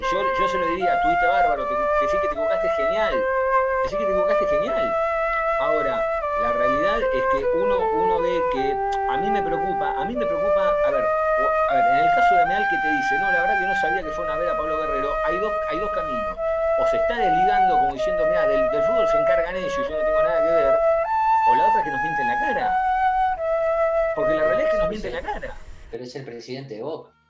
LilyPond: \new Staff \with { instrumentName = "flute" } { \time 4/4 \tempo 4 = 77 c''4 f''4 d''4 e''4 | c''4 d''4 e''2 | d''4 c''8 b'8 a'8 b'8 g'4~ | g'4 d''4 dis''4 f''4 |
g''2 dis''2~ | dis''4 e''4 fis''4 dis''4 | e''4 cis''8 dis''8 e''4 a''4 | gis''4 fis''4 e''4 dis''4 | }